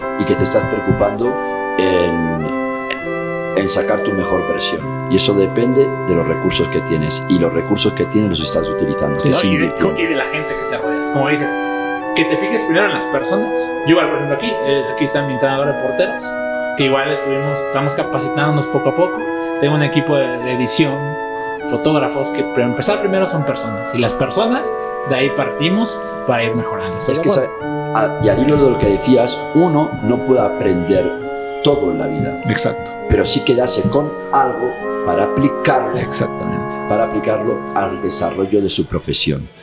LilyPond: <<
  \new Staff \with { instrumentName = "trumpet" } { \time 4/4 \tempo 4 = 50 c''4 d''4 e''4 d''4 | c''2. d''4 | e''4 fis''8 g''8 a''4 gis''4 | a''4 gis''8 fis''8 e''4 fis''4 |
gis''4 a''4 fis''4. e''8 | d''2 cis''4 fis''4~ | fis''2 f''2 | dis''2 cis''2 | }
  \new Staff \with { instrumentName = "horn" } { \time 4/4 g'2~ g'8 c''8 b'4 | g'2. b'4 | a'4. b'8 c''8 b'4. | cis''4 dis''4 cis''4 b'4~ |
b'4 a'4. b'8 cis''4 | b'2 a'2~ | a'4 gis'2 ais'4~ | ais'4 gis'8 fis'8 f'2 | }
  \new Staff \with { instrumentName = "trombone" } { \time 4/4 e'4 d'4 c'8 g'4 f'8 | e'2. g'4~ | g'4 fis'2 b8 e'8~ | e'4 dis'4 gis'4 fis'4 |
e'2 d'4 cis'4 | fis'4 e'2 d'4~ | d'4 dis'4 cis'2~ | cis'4 c'4 gis2 | }
  \new Staff \with { instrumentName = "tuba" } { \time 4/4 c'4 b4 c'8 e8 g4 | c2. g4 | cis'4 d'4 dis'4 e'4 | a4 b4 cis'4 dis'4 |
e'4 cis'4 d'4 ais4 | b8 a8 gis4 a4 d4 | cis'4 c'4 cis'8 c'8 ais8 gis8 | fis4 gis4 cis2 | }
>>